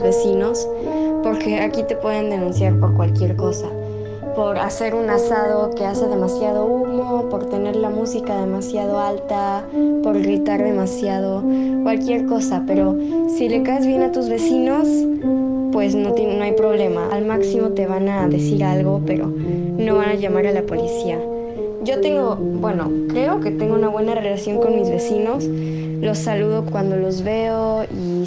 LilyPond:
\new Staff \with { instrumentName = "tuba" } { \time 4/4 \tempo 4 = 71 ais4 dis'4 cis'4 gis,4 | gis4 cis'4 ais4 b4~ | b2~ b8 cis'4 d'8~ | d'8 b4 c'4. d'8 e'8 |
c'8 f'8 e'8 d'8 c'4 ais8 a8~ | a8 g4 d4 dis8 f8 g8 | gis8 ais4 gis8 g8 f8 dis4 | gis4 ais4 dis2 | }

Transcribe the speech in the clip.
vecinos porque aquí te pueden denunciar por cualquier cosa. Por hacer un asado que hace demasiado humo, por tener la música demasiado alta, por gritar demasiado, cualquier cosa. Pero si le caes bien a tus vecinos, pues no, no hay problema. Al máximo te van a decir algo, pero no van a llamar a la policía. Yo tengo, bueno, creo que tengo una buena relación con mis vecinos. Los saludo cuando los veo y